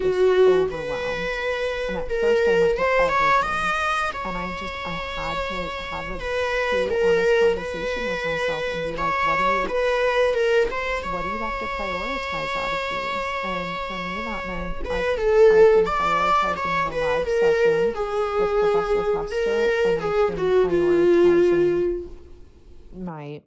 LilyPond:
\new Staff \with { instrumentName = "viola" } { \time 4/4 \tempo 4 = 87 fis'4 b'2 ais'4 | c''8 cis''8 dis''4 cis''2~ | cis''4 b'4 ais'4 b'4~ | b'4 cis''4 b'4 ais'8 c''8 |
cis''1~ | cis''4. b'8 a'4 d''4 | cis''8 b'8 ais'4 gis'2 | ais'4 gis'8 fis'8 f'2 | }